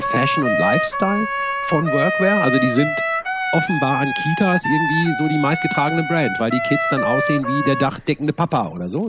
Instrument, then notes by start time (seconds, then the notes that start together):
trumpet
0.00 C#5
0.42 D#5
0.91 C#5
1.85 D#5
2.75 E5
3.24 F#5
3.67 G#5
4.63 A5
5.05 F#5
6.49 E5
6.95 D5
7.43 C#5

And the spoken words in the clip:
Fashion und Lifestyle von Workwear. Also die sind offenbar an Kitas irgendwie so die meistgetragene Brand, weil die Kids dann aussehen wie der dachdeckende Papa oder so.